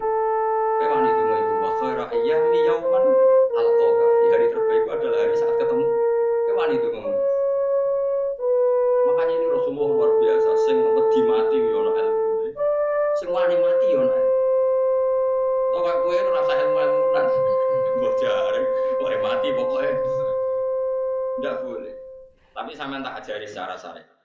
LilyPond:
\new Staff \with { instrumentName = "horn" } { \time 4/4 \tempo 4 = 86 a'2. ais'4 | c''4 ais'4. a'8 ais'4~ | ais'2 cis''2 | b'2 a'2~ |
a'2 d''4 c''4~ | c''1~ | c''1~ | c''1 | }